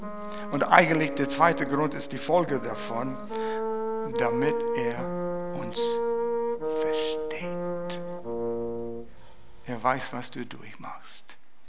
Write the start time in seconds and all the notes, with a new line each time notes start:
0.00 G#3
0.83 C#3
2.47 G#3
3.28 A3
4.11 A#3
4.95 F3
5.75 A#3
6.59 D#3
7.39 F3
8.22 A#2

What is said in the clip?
Und eigentlich der zweite Grund ist die Folge davon, damit er uns versteht. Er weiß, was du durchmachst.